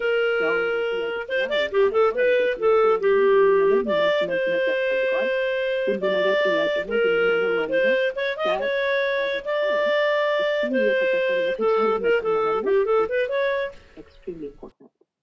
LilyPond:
\new Staff \with { instrumentName = "clarinet" } { \time 4/4 \tempo 4 = 140 ais'2. c''8 d''8 | g'8 a'8 b'4 a'4 g'4~ | g'4 d''4 c''2~ | c''2 d''2 |
ais'2 c''4 cis''8 dis''8 | cis''2 d''2~ | d''4 c''2 a'4 | ais'8 a'4 g'8 a'8 b'8 cis''4 | }